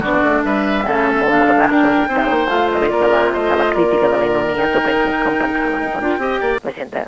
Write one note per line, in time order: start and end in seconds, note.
0.00 0.23 B3
0.00 0.85 D4
0.00 0.41 F#4
0.00 0.43 D5
0.23 0.43 A3
0.44 0.85 G3
0.44 0.85 B4
0.44 1.26 E5
0.86 1.25 A3
0.86 1.27 C#4
0.86 1.68 A4
1.25 1.66 D3
1.25 2.10 D4
1.25 1.69 F5
1.69 2.08 D4
1.69 2.08 A#4
1.69 2.49 G5
2.08 2.28 C4
2.08 2.47 D#4
2.08 2.90 C5
2.30 2.47 A#3
2.47 2.88 A3
2.47 4.53 F4
2.47 2.69 F5
2.71 2.88 D#5
2.88 3.32 A#3
2.88 3.32 A#4
2.88 3.30 D5
3.33 3.74 A3
3.33 3.73 C5
3.33 3.73 D#5
3.73 4.15 A#3
3.73 6.19 A#4
3.73 4.55 D5
4.15 4.54 A#2
4.54 5.77 D#3
4.54 6.01 D#4
4.54 6.58 G5
5.78 5.99 D#4
6.00 6.18 D4
6.00 6.19 F4
6.18 6.38 C4
6.18 6.58 G4
6.18 6.40 D#5
6.40 6.58 A#3
6.40 6.58 D5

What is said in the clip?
que són eh, molt mordassos i tal, a través de la, de la crítica, de la inonia, tu penses com pensaven doncs, la gent